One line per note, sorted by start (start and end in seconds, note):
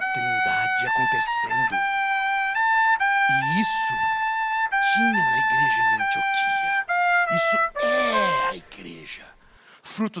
0.00 0.86 F#5
0.86 1.26 A5
1.26 1.48 A#5
1.49 1.70 A5
1.71 2.54 G5
2.54 2.97 A5
2.99 3.41 G5
3.41 4.70 A5
4.71 5.13 G5
5.13 5.98 A5
5.98 6.84 G5
6.88 7.26 F5
7.26 7.69 E5
7.75 8.13 D5
8.13 8.56 C5